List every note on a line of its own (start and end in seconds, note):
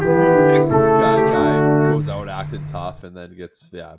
0.00 0.32 E3
0.00 0.68 B3
0.00 1.32 E4
0.00 0.66 G4
0.32 0.65 D3
0.68 1.36 C#3
0.68 2.00 A3
0.68 1.16 A4
1.16 1.32 G4
1.32 2.02 D3
1.32 1.98 D4
1.32 1.98 F#4